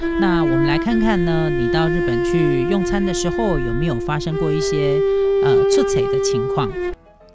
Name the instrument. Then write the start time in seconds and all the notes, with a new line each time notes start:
viola
0.00 E4
0.88 F4
4.31 G4
6.70 F4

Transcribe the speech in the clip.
那我们来看看呢，你到日本去用餐的时候，有没有发生过一些呃出彩的情况？